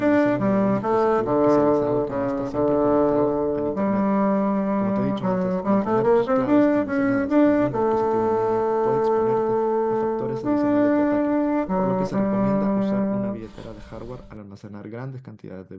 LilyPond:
\new Staff \with { instrumentName = "bassoon" } { \time 4/4 \tempo 4 = 144 d'4 g4 a4 d4~ | d4 cis4 d2~ | d4 g2.~ | g8 fis4 g8 a8 ais8 c'8 d'8~ |
d'8 cis'4 d'4 a4.~ | a1~ | a4 d'2. | fis4 g2. | }